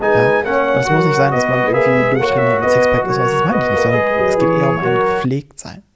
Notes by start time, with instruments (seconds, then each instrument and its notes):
0.00 tuba G#3, trombone D#4, horn B4, trumpet G#5
0.43 tuba A#3, trombone C#4, horn C#5, trumpet F#5
0.85 tuba F#3, trombone F#4, horn A#4
1.31 tuba B3, horn B4, trumpet D#5
1.72 tuba A#3, trombone G#4, trumpet E5
1.95 tuba G#3
2.15 tuba A#3, trombone F#4, horn C#5, trumpet F#5
2.37 trumpet E5
2.61 tuba B3, horn B4, trumpet D#5
3.03 tuba F#3, horn A#4, trumpet C#5
3.51 tuba B3, horn B4, trumpet D#5
3.74 tuba A#3
3.92 tuba G#3, trombone G#4
4.18 tuba F#3
4.36 tuba E3, trumpet C#5
4.80 tuba F#3, trombone F#4, horn A#4